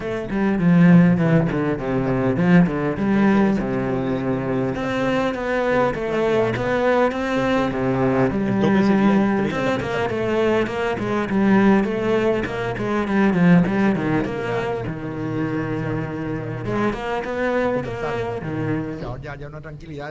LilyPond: \new Staff \with { instrumentName = "cello" } { \time 4/4 \tempo 4 = 101 a8 g8 f4 e8 d8 c4 | f8 d8 g4 c2 | c'4 b4 a4 b4 | c'4 c4 g2 |
c'8 ais8 a4 ais8 gis8 g4 | a4 ais8 gis8 g8 f8 g8 dis8 | ais4 dis2. | gis8 ais8 b4 ais4 dis4 | }